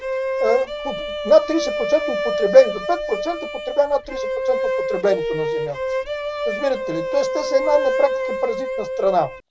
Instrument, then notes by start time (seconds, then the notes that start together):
violin
0.00 C5
0.67 D5
4.08 C5
5.03 A#4
5.73 C5
6.06 D5
6.72 C5